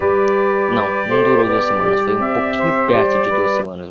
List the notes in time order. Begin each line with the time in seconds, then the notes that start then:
0.00 G3 G4 B4 D5
1.08 A3 C5
1.45 B3 D5
1.83 G3
2.19 C4 E5
2.57 C5
2.91 G3 D5
3.28 B4